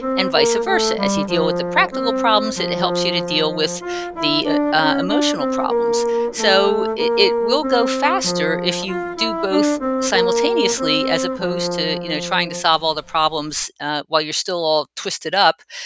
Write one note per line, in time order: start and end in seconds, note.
0.00 0.32 C4
0.34 0.64 A#3
0.64 0.96 A3
0.96 1.27 G3
1.27 1.90 F3
1.90 2.53 C4
2.56 3.80 F3
3.80 4.11 F4
4.15 4.44 E4
4.44 4.75 D4
4.77 5.06 C#4
5.06 5.37 D4
5.37 5.67 C4
5.67 6.30 A#3
6.37 6.96 A3
6.96 7.60 A#3
7.61 8.23 C4
8.23 8.86 F3
8.87 9.16 F4
9.16 9.48 E4
9.50 9.79 D4
9.79 10.11 C4
10.12 10.75 A#3
10.77 11.38 C4
11.38 12.64 F3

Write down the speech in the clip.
and vice versa. As you deal with the practical problems, it helps you to deal with the uh, uh, emotional problems. So, it, it will go faster if you do both simultaneously as opposed to you know trying to solve all the problems uh, while you're still all twisted up